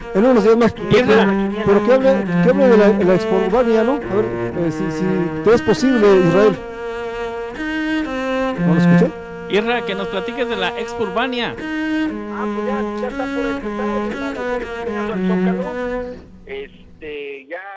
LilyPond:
\new Staff \with { instrumentName = "cello" } { \time 4/4 \tempo 4 = 119 ais4. gis8 g4 gis4 | g8 f8 g4 a4 ais4 | ais,4 dis2 dis'8 d'8 | c'4 ais2 dis'4 |
c'4 f4 ais2~ | ais2. dis'4 | gis2 cis'4 gis4 | cis'8 b8 ais8 gis8 fis4 b4 | }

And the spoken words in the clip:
En unos días más. quiniela, pero, la quiniela. pero que hable, que hable de la, la Expo Urbania, ¿no? A ver, eh, si, si te es posible, Israel. ¿No lo escucha? Irra, que nos platiques de la Expo Urbania. Ah, pues ya, ya está por empezar, mi hermano. Estoy aquí llegando al Zócalo. Este, ya